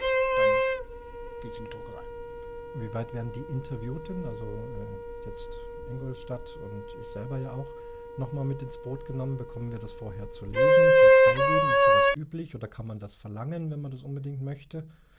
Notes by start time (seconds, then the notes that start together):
0.00 C5
0.79 A#4
10.54 C5
11.36 C#5